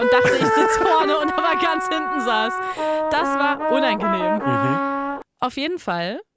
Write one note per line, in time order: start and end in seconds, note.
0.00 0.39 B4
0.39 0.99 A4
1.00 1.20 G4
1.20 2.77 F#4
2.77 3.17 D#4
3.19 3.59 C#4
3.59 3.99 D#4
4.01 4.20 E4
4.20 4.40 D#4
4.40 5.20 C#4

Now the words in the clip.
und dachte, ich sitze vorne und aber ganz hinten saß. Das war unangenehm. Mhm. Auf jeden Fall